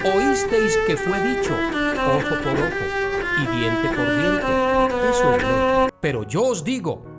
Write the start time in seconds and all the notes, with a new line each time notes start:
0.00 G4
0.49 A4
0.96 G4
1.48 E4
1.72 D4
1.96 C4
2.22 D4
2.43 E4
2.60 F4
2.71 G4
3.21 F4
3.45 E4
3.94 D4
4.42 C4
4.90 B3
5.42 C4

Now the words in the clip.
Oísteis que fue dicho, ojo por ojo y diente por diente. Eso es ley. Pero yo os digo,